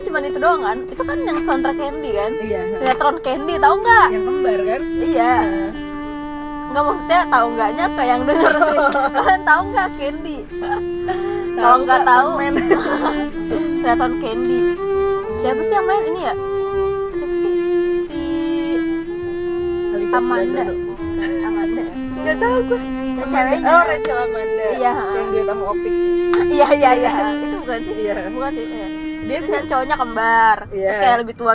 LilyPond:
\new Staff \with { instrumentName = "viola" } { \time 4/4 \tempo 4 = 63 fis'4 e'4 a'4. g'8 | fis'4 e'4 d'2~ | d'2. f'4~ | f'4 e'8 d'8 e'4 f'8 g'8 |
a'4 g'4 f'4 e'4 | f'2 e'4 c'4~ | c'4 a'4 g'4 f'4 | d'4 dis'2. | }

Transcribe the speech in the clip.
cuma itu doang kan? Itu kan yang soundtrack Candy kan? iya Sinetron Candy, tahu nggak? yang kembar kan Iya, Nah, nggak maksudnya tahu nggaknya kayak yang denger sih. Kalian tahu nggak Candy? Kalau nggak Kak, tahu, permen. Sinetron Candy. Siapa sih yang main ini ya? Siapa sih? Si Alisa Amanda Bukan, Amanda ya nggak tahu gue Yang Amanda. ceweknya. oh Rachel Amanda Iya. yang duet sama Opik iya iya iya itu bukan sih Iya. bukan sih iya. dia Terus tuh yang cowoknya kembar Iya. terus kayak lebih tua